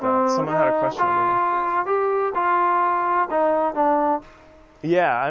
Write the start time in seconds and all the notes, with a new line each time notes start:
0.00 C4
0.47 D#4
0.98 F4
1.86 G4
2.35 F4
3.30 D#4
3.74 D4